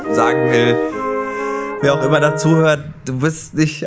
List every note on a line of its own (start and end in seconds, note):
0.00 0.91 A#3
0.00 0.89 D#4
0.00 0.88 G4
0.00 0.91 D#5
0.90 1.80 G#3
0.90 1.35 C4
0.90 2.67 G#4
0.90 1.79 C5
1.35 1.79 C#4
1.79 2.70 D#3
1.79 2.69 D#4
1.79 2.68 A#4